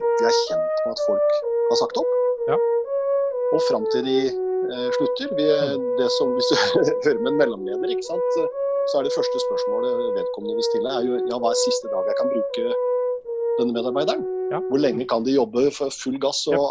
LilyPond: \new Staff \with { instrumentName = "horn" } { \time 4/4 \tempo 4 = 127 ais'4 dis''4 d''4 ais'4 | b'4 ais'4 cis''4 b'4 | a'8 g'8 fis'4 b'4 cis''4 | b'2. ais'4 |
fis'4 b'4 cis''4 b'4~ | b'2 ais'4 fis'4 | b'4 cis''4. b'4. | ais'4 fis'2. | }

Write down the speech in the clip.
vi er kjent med at folk har sagt opp. Ja. Og fram til de eh, slutter. Vi, mm. det som, hvis du hører med en mellomleder, ikke sant? så er det første spørsmålet vedkommende vil stille, er jo ja, hva er siste dag jeg kan bruke denne medarbeideren? Ja. Hvor lenge kan de jobbe for full gass og ja.